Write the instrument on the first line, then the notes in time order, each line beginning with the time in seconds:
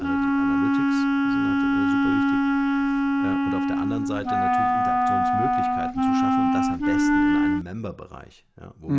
clarinet
0.00 C#4
4.23 B3
5.93 C4
6.78 D4